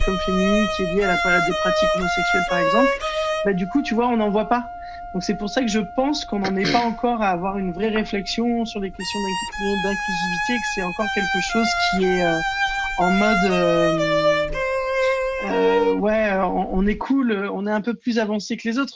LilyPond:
\new Staff \with { instrumentName = "violin" } { \time 4/4 \tempo 4 = 120 dis''2 f''4 dis''4 | f''4 cis''4 dis''4 f''4~ | f''1~ | f''1~ |
f''2 ais''4 gis''4~ | gis''2 g''4 f''4 | g''2 f''4 dis''4 | d''4 c''2 ais'4 | }